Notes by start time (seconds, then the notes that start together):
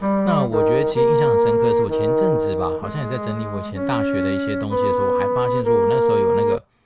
0.00 G3
0.51 D#3
0.94 A#3
1.87 D#3
2.81 G#3
3.73 C#4
4.69 B3
5.64 A#3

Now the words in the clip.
那我觉得其实印象很深刻的是，我前阵子吧，好像也在整理我以前大学的一些东西的时候，我还发现说我那个时候有那个